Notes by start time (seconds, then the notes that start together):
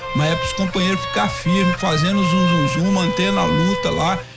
0.00 C5
0.71 C#5
1.44 C5
1.77 D#5
2.11 C5
2.82 B4